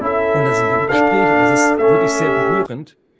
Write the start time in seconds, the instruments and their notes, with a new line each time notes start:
0.00 tuba C#4, trombone E4, horn A4, trumpet E5
0.88 trombone D4, tuba D4, trumpet F5
1.77 tuba A3, trombone C#4, trumpet E5
2.22 horn G4